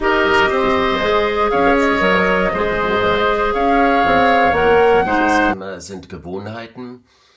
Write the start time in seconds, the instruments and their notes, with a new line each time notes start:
0.00 bassoon D#4, clarinet G4, oboe A#4, flute D#5
0.49 bassoon C4, oboe C5
0.99 bassoon G#3, clarinet G#4
1.50 bassoon C#4, oboe C#5, flute F5
1.78 flute D#5
2.00 bassoon F#3, clarinet A#4
2.53 bassoon G#3, clarinet G#4, oboe C5
3.53 bassoon C#4, oboe C#5, flute F5
4.05 bassoon C4
4.52 bassoon A#3, clarinet A#4, flute F#5
5.05 bassoon G#3, clarinet D#4, oboe C5